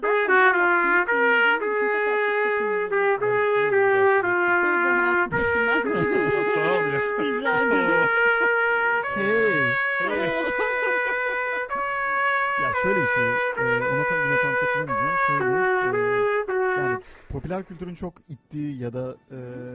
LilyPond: \new Staff \with { instrumentName = "trumpet" } { \time 4/4 \tempo 4 = 113 gis'8 fis'8 f'4 ais'4 gis'4~ | gis'4. g'8 gis'4 g'4 | f'2 ais'4 gis'4~ | gis'2 ais'2~ |
ais'4 cis''2 b'4~ | b'2 cis''2 | b'4. ais'8 b'2 | cis''4 fis'4 gis'4 fis'4 | }